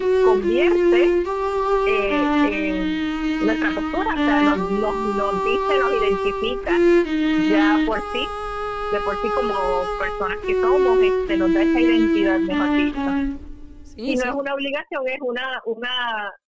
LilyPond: \new Staff \with { instrumentName = "viola" } { \time 4/4 \tempo 4 = 144 fis'4 f'2 g'4~ | g'4 d'4 dis'2~ | dis'2 d'4 g'4~ | g'1 |
f'4 dis'2 gis'4~ | gis'1~ | gis'4 fis'2 e'4~ | e'2 d'4 cis'4 | }